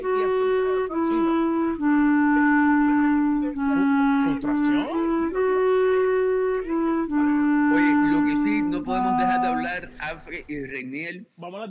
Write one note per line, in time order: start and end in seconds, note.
0.00 0.88 F#4
0.89 1.77 E4
1.77 3.53 D4
3.53 4.40 C#4
4.40 4.84 D4
4.89 5.31 E4
5.31 6.63 F#4
6.63 7.07 E4
7.07 8.83 D4
8.83 9.71 B3